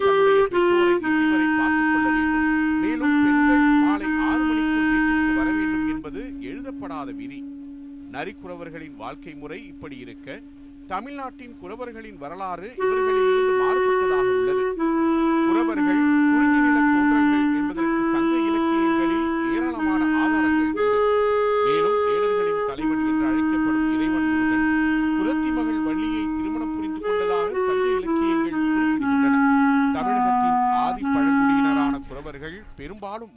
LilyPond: \new Staff \with { instrumentName = "clarinet" } { \time 4/4 \tempo 4 = 60 g'8 f'8 dis'2 d'4 | dis'2 cis'2~ | cis'1~ | cis'8. fis'2 e'4 d'16~ |
d'4.~ d'16 e'2 dis'16~ | dis'8. gis'2 dis'4~ dis'16~ | dis'2. gis'8 fis'8 | e'8 dis'8 cis'4 b4 cis'4 | }